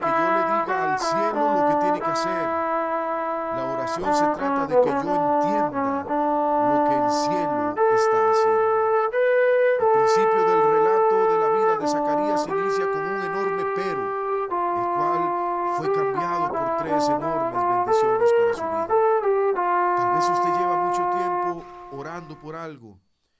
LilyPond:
\new Staff \with { instrumentName = "trombone" } { \time 4/4 \tempo 4 = 89 e'4 fis'8 e'8 d'4 e'4~ | e'2 d'8 cis'8 b16 cis'16 d'8~ | d'8 cis'8 d'2~ d'8 a'8~ | a'4. b'4 a'4.~ |
a'4. d'4 g'4.~ | g'4. f'2 g'8 | f'8 e'8 d'8 e'8 f'8 a'8 ais'8 e'8 | a'8 g'8 f'2. | }